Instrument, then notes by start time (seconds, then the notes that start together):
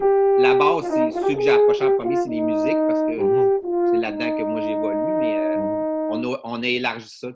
horn
0.00 G4
0.81 F4
0.90 D#4
1.13 F4
1.22 G4
1.36 G#4
1.78 G4
2.04 F4
2.26 D#4
3.17 G4
3.63 F4
4.06 D#4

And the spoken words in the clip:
La base, c'est ceux que j'ai approché en premier, c'est les musiques parce que mm-hmm. c'est là-dedans que moi j'évolue, mais euh, mm-hmm. on, a, on, a, élargi ça.